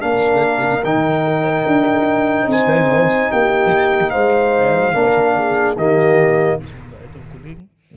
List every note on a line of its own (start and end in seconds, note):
0.00 0.84 A#3
0.00 0.82 D4
0.00 2.48 A#4
0.00 0.83 F5
0.84 1.66 D#3
0.84 4.93 D#4
0.84 2.48 G5
1.66 2.46 D4
2.46 3.28 C4
2.46 3.31 C5
2.46 3.31 G#5
3.31 4.14 A#3
3.31 4.11 G4
3.31 4.10 G5
4.10 4.95 G#3
4.10 4.93 C5
4.10 5.74 F5
4.93 5.76 A#3
4.93 5.75 D4
4.93 5.35 A#4
5.37 5.77 G#4
5.76 6.58 D#3
5.76 6.60 A#3
5.76 6.59 G4
5.76 6.60 D#5